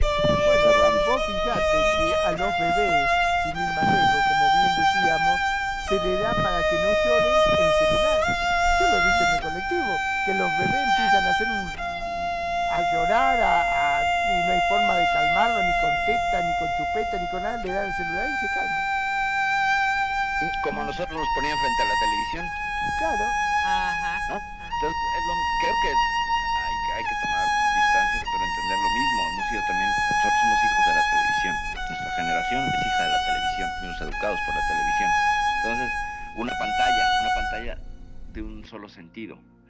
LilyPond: \new Staff \with { instrumentName = "violin" } { \time 4/4 \tempo 4 = 51 d''4 dis''4 f''4 g''4~ | g''4 dis''2 f''4 | g''2 f''2~ | f''2. g''4~ |
g''2 ais''4 gis''4~ | gis''4 ais''2 gis''4 | ais''4 gis''2 fis''4~ | fis''4 gis''2 fis''4 | }